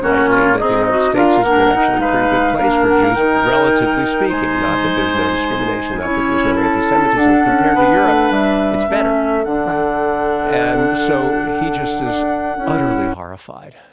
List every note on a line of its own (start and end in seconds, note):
0.00 0.59 A#3
0.00 0.57 C#4
0.00 0.29 F#4
0.00 0.57 C#5
0.29 0.57 F4
0.57 1.12 C4
0.57 1.14 D#4
0.57 0.86 G#4
0.57 1.15 D#5
0.89 1.14 F#4
1.12 1.40 D4
1.12 1.43 F4
1.12 2.00 A#4
1.12 1.43 F5
1.43 1.72 A#3
1.43 1.74 D4
1.43 1.99 F#5
1.74 2.58 D#4
1.74 1.98 D#4
1.98 2.55 G#3
1.98 2.57 B4
1.98 2.85 F5
2.58 3.16 A#3
2.58 3.15 D4
2.58 4.28 A#4
2.88 3.02 F#5
3.02 3.14 F5
3.14 4.30 D#3
3.14 6.02 D#4
3.14 4.28 G5
4.28 6.02 G#3
4.28 6.00 C5
4.28 6.59 G#5
6.00 7.15 C#4
6.00 7.17 E4
6.00 6.55 C#5
6.55 7.69 A4
6.55 7.17 A5
7.15 7.43 D4
7.15 8.86 D4
7.15 8.31 F#5
7.43 7.72 C#4
7.74 8.01 B3
7.74 8.89 B4
8.01 8.30 A3
8.30 8.87 G3
8.30 9.44 E5
8.86 9.45 A3
8.86 9.43 C#4
8.86 13.14 A4
9.44 12.02 D3
9.44 12.61 D4
9.44 13.14 F#5
12.03 12.57 D4
12.57 13.14 C#4
12.57 13.14 E4